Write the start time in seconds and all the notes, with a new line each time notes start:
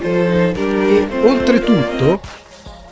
0.00 F3 F4 A4 C5
0.28 D#4
0.53 G3 D4 G4 A#4
1.08 A3 C4 F4 C5
1.62 A#3 D5
1.89 C4 D#5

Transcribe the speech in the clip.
E oltretutto